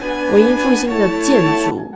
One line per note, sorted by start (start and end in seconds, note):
0.00 0.87 B3
0.00 0.88 D4
0.00 0.86 B4
0.00 0.87 G#5
0.86 1.71 A3
0.86 1.71 E4
0.86 1.71 C#5
0.86 1.71 A5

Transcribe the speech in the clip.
文艺复兴的建筑